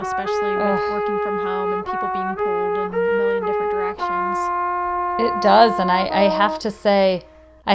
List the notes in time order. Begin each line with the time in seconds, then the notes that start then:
0.00 F#4
0.25 G#4
1.85 F#4
2.37 G#4
2.92 A#4
3.41 G#4
3.99 F4
6.08 D#4